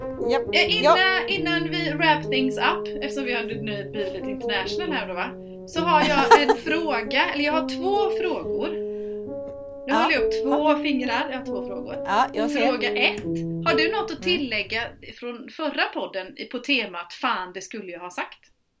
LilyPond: \new Staff \with { instrumentName = "tuba" } { \time 4/4 \tempo 4 = 136 c'8 ais8 gis8 f8 ais4 dis4~ | dis4 gis2. | cis4 cis'8 c'8 ais8 gis8 fis4~ | fis4 f4 ais4 gis4 |
cis'4 c'4 a4 gis4~ | gis4 cis'2 a4 | d'4 cis'4 b4 cis'4 | d'4 gis4 e4 a4 | }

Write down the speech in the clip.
Japp. eh, innan, innan vi wrap things up, eftersom vi har nu blivit lite international här då va. Så har jag en fråga, eller jag har två frågor. Nu Ja. håller jag upp två fingrar, jag har två frågor. Ja. Fråga ett. Har du något att Mm. tillägga från förra podden på temat Fan det skulle jag ha sagt?